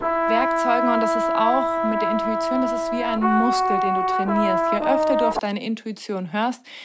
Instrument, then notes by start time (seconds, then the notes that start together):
trombone
0.01 E4
3.21 F#4
4.27 E4
4.80 D#4